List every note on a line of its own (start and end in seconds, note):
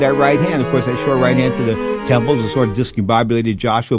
0.00 0.31 G#3
0.00 0.60 D#4
0.00 1.13 G#4
0.00 0.56 B4
0.33 0.59 F#3
0.59 0.86 E3
0.59 0.87 G#4
0.59 1.70 C#5
0.86 1.13 D#3
0.86 1.15 B4
1.13 1.41 F3
1.13 1.42 C#4
1.13 1.70 A#4
1.42 1.69 G3
1.42 1.69 A#3
1.69 2.24 G#3
1.69 1.97 B3
1.69 2.50 G#4
1.69 1.96 B4
1.96 2.25 C#4
1.96 2.80 A#4
2.24 2.79 D#3
2.24 2.80 D#4
2.50 2.78 G4